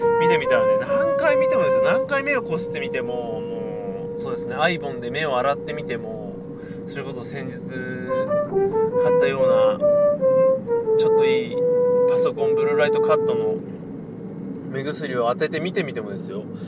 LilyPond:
\new Staff \with { instrumentName = "horn" } { \time 4/4 \tempo 4 = 141 ais'4 c''4 cis''4 c''4~ | c''4 ais'2.~ | ais'1~ | ais'1~ |
ais'2. c''8 d''8 | g'8 a'8 b'4 c''4 d''4 | c''4 ais'8 a'4. b'4~ | b'4 a'2. | }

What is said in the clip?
見てみたらね、何回見てもですよ、何回目をこすってみても、もう、そうですね、アイボンで目を洗ってみても、それこそ先日買ったような、ちょっといいパソコンブルーライトカットの目薬を当てて見てみてもですよ